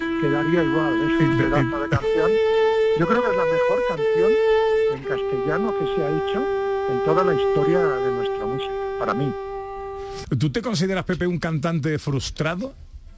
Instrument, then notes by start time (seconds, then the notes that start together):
violin
0.00 E4
2.01 A4
3.02 B4
3.96 A4
5.03 G4